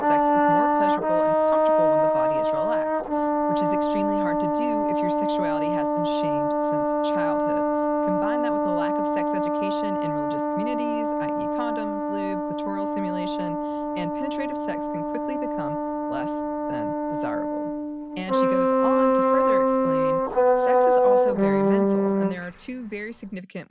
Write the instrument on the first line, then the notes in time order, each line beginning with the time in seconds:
trombone
0.00 D4
1.00 D#4
3.06 D4
18.27 C4
20.34 B3
21.34 G3